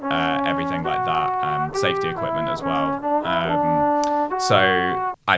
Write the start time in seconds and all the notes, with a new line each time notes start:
0.00 C#4
0.84 F#4
1.73 G4
2.15 E4
2.59 C#4
3.01 D4
3.23 E4
3.48 D4
4.30 F#4